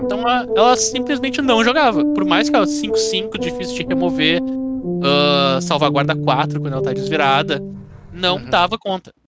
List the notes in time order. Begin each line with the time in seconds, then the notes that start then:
0.00 B3
0.47 A3
0.92 B3
1.45 C#4
1.90 D4
2.87 A3
3.37 B3
3.86 C4
4.82 F3
5.77 D3
6.74 G3